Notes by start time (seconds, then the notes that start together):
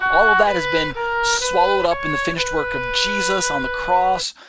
0.00 F#4
0.46 B4
0.95 A#4
1.40 B4
1.90 C#5
2.36 B4